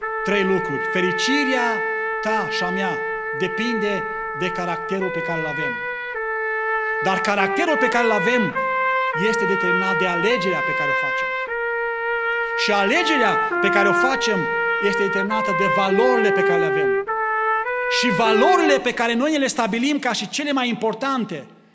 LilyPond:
\new Staff \with { instrumentName = "trumpet" } { \time 4/4 \tempo 4 = 102 a'1~ | a'1~ | a'8 b'2 a'4.~ | a'8 g'8 a'8 b'4 c''4 ais'8~ |
ais'4. c''2 ais'8~ | ais'2 a'4 f'4 | ais'2 c''4 g'4~ | g'4 a'4 b'4 g'4 | }